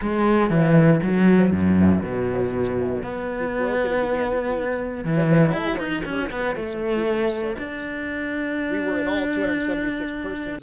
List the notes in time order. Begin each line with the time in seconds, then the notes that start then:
0.01 G#3
0.50 E3
1.02 F#3
1.51 F#2
2.02 B2
3.03 B3
5.04 E3
5.52 E4
5.78 D#4
6.04 C#4
6.30 B3
6.55 A3
7.58 D4